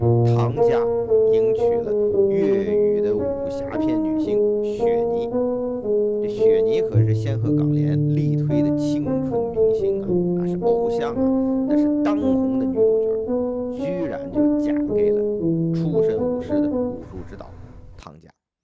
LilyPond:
\new Staff \with { instrumentName = "tuba" } { \time 4/4 \tempo 4 = 113 ais,4 ais4 a4 ais8 gis8 | g4 gis4 cis'4 dis'4 | gis4 ais4 b4 gis4 | a4 a,4 d2 |
d'4 c'8 ais8 a8 g8 f4 | ais4 c'4 d'4 c'4 | a4 b4 cis'4 d'4 | gis4 e4 a8 b8 d'8 b8 | }